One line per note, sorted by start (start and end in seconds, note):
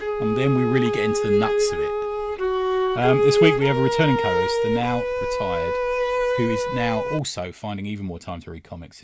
0.00 2.38 G#4
2.38 2.98 F#4
3.02 3.61 G#4
3.61 4.81 A#4
4.83 7.19 B4